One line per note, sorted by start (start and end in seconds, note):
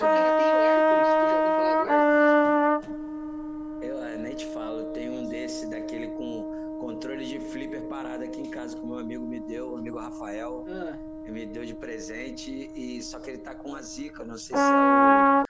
0.01 1.87 D#4
1.87 2.80 D4
2.80 14.52 D#4
14.54 15.45 C#4